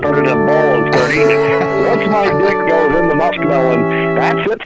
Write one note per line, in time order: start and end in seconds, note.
0.00 1.12 D3
0.00 1.12 A3
0.00 1.11 F#4
0.00 1.13 D5
1.12 1.70 A3
1.12 2.23 C#4
1.12 3.35 A4
1.12 2.24 E5
1.70 2.26 G3
2.24 3.35 F#3
2.24 3.34 D4
2.24 3.35 D5
3.34 4.45 E3
3.34 4.45 C#4
3.34 4.45 G4
3.34 4.45 E5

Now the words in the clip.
put it in a bowl and start eating it. Once my dick goes in the muskmelon, that's it